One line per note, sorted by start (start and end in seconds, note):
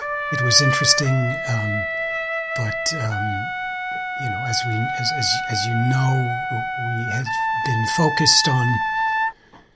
0.00 1.03 D5
1.04 3.10 E5
3.10 7.24 F#5
7.25 9.32 A5